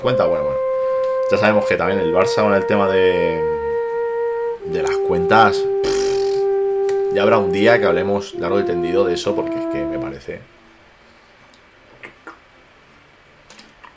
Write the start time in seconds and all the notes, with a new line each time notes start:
0.00 C5
1.83 A#4
4.60 G4
8.32 F4
9.23 E4